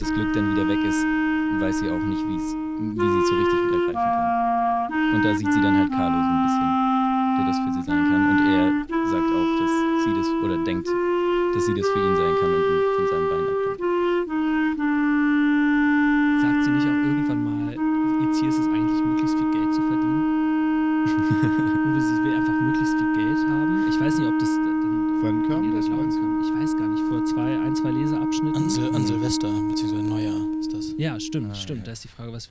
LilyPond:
\new Staff \with { instrumentName = "clarinet" } { \time 4/4 \tempo 4 = 61 dis'2. f'4 | ais4 dis'8 d'8 c'2 | d'4 e'2 f'4 | g'2 f'8 dis'8 d'4~ |
d'2 dis'2~ | dis'1~ | dis'1~ | dis'1 | }